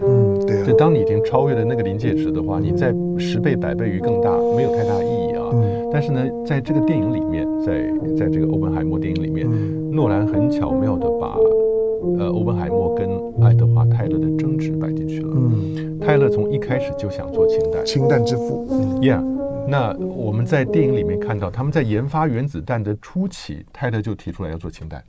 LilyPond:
\new Staff \with { instrumentName = "tuba" } { \time 4/4 \tempo 4 = 90 g4 a4 ais4 dis4 | f2 ais2~ | ais2 dis'2 | dis2. dis'8 d'8 |
c'8 ais8 a4 f4 ais4 | ais,4 dis2. | gis4 cis'4 a4 ais4 | c'4 cis'4 fis4 gis4 | }